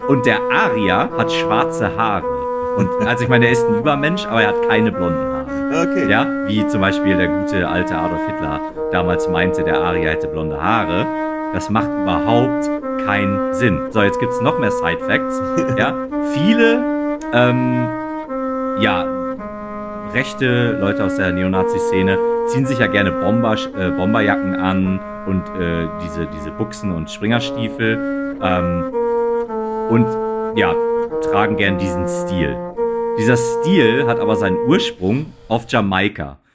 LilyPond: \new Staff \with { instrumentName = "bassoon" } { \time 4/4 \tempo 4 = 55 b4 e4 b4 ais8 gis8 | ais8 c'8 cis'4 d'4 dis'4 | dis4.~ dis16 dis'4 d'4 c'16~ | c'8. b4 c'4 d'4 dis'16~ |
dis'8. c'4 gis4 cis'4 ais16~ | ais8. c'4 cis'4 gis4~ gis16~ | gis4 cis8 cis'8 c'8 ais8 a4 | ais8 dis8 f4 ais2 | }